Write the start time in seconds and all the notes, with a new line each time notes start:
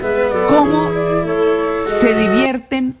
0.00 G#3 B3 B4 E5
0.30 F#3 A4 D5
0.61 E3 E4 G#4 C#5
0.94 D5
1.23 A3 A4 C#5
1.85 G#3 F#4 D#5
2.18 F#3